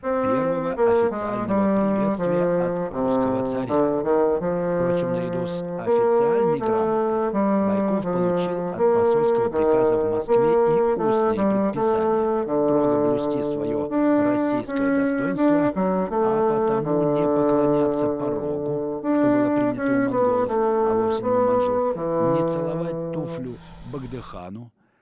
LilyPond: \new Staff \with { instrumentName = "bassoon" } { \time 4/4 \tempo 4 = 82 c'4 ais8 gis8 g4 f4 | c4 d8 dis8 f2 | ais4 a4 g4 f4 | ais4 dis4 ais4 a8 g8 |
a4 d2 d'4 | cis'4 d'8 fis8 a4 d4~ | d2 d'4 cis'8 b8 | a4 b4 e2 | }